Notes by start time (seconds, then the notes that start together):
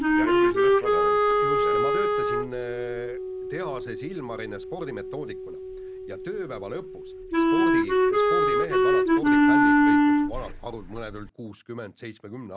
0.00 D#4
0.25 F4
0.54 G4
0.83 G#4
2.45 F#4
7.30 E4
7.87 F#4
8.11 G#4
8.70 F#4
9.05 E4
9.21 D4